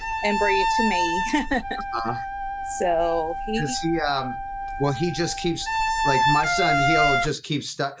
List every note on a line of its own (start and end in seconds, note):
0.00 1.61 A5
1.61 5.66 G5
5.66 6.43 A5
6.43 7.24 F5